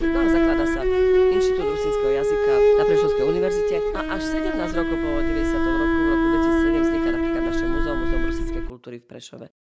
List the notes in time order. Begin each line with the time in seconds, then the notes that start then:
0.01 E4
0.80 F#4
1.59 G#4
3.94 D#4
4.72 E4